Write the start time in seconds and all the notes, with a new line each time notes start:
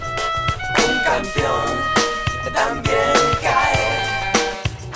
0.00 E5
0.58 F#5
1.12 D#5
2.84 E5
3.41 G5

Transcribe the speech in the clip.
Un campeón también cae.